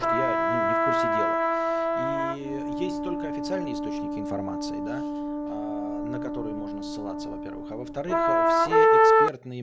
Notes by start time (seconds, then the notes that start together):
0.01 E4
2.38 D4
8.09 E4
8.70 A4